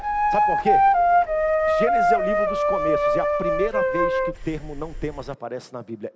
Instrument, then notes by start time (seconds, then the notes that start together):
flute
0.00 G#5
0.65 G5
0.93 F5
1.26 D#5
1.86 F5
2.17 D#5
2.46 D5
3.72 C5